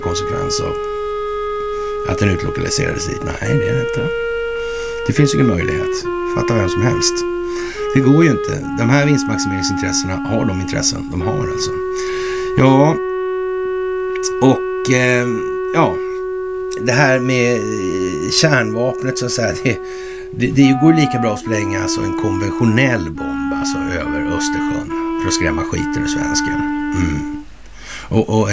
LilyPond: \new Staff \with { instrumentName = "clarinet" } { \time 4/4 \tempo 4 = 70 gis'1 | ais'2 gis'8 fis'8 f'4~ | f'4 gis'4 cis'2~ | cis'4 fis'2.~ |
fis'1~ | fis'1 | b4 e'2 cis'4 | d'4 e'4 d'2 | }